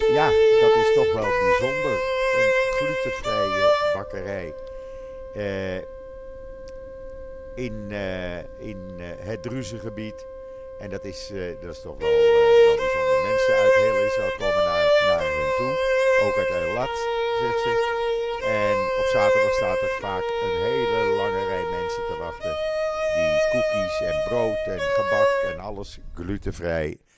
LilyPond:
\new Staff \with { instrumentName = "violin" } { \time 4/4 \tempo 4 = 75 a'4. b'8 c''2 | d''4 c''2.~ | c''1~ | c''2. ais'4 |
c''2 d''4 c''4~ | c''4 ais'2 c''4~ | c''4 ais'2. | dis''2. cis''4 | }